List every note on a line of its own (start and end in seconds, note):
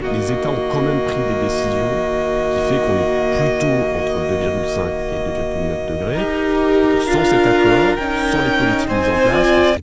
0.00 6.14 D#3
0.00 6.16 A#3
0.00 6.13 F#4
0.00 7.05 D#5
6.13 7.06 D#4
6.13 7.07 G4
6.13 8.85 A#4
7.05 7.97 D4
7.05 7.98 F4
7.05 7.95 F5
7.95 8.87 C#4
7.95 9.29 D#4
7.95 8.86 G5
8.87 9.77 C4
8.87 9.33 C5
8.87 9.77 G#5
9.29 9.75 F4
9.29 9.77 D5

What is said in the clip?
les, États ont quand même pris des décisions qui fait qu'on est plutôt entre 2,5 et 2,9 degrés, et que sans cet accord, sans les politiques mises en place, on serait